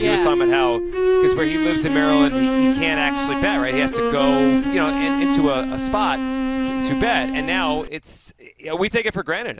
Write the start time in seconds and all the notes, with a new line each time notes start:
0.00 F4
0.93 F#4
1.36 D#4
1.86 C#4
2.29 C4
2.74 C#4
3.68 C4
3.92 A#3
4.15 C4
4.62 C#4
5.52 C4